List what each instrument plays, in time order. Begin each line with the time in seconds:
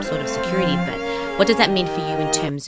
0.00 cello C4, flute C5, violin F5
0.06 cello A3
0.45 cello F3
0.87 cello A#3 C#4, flute A#4
1.26 flute G#4
1.65 cello D#3 A#3, flute G4, violin D#5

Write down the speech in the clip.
sort of security? But what does that mean for you in terms